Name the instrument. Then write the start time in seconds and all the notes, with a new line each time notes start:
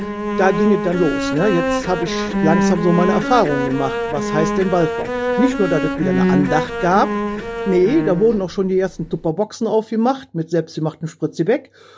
cello
0.00 G#3
0.93 C#4
1.37 C4
1.85 A#3
2.06 G#3
2.32 G3
2.75 G#3
3.21 C#4
3.48 B3
3.71 A#3
4.15 G#3
4.62 A#3
5.06 B3
5.51 C#4
6.00 F#3
6.46 B3
6.68 A#3
6.93 G#3
7.39 A#3
7.84 D#3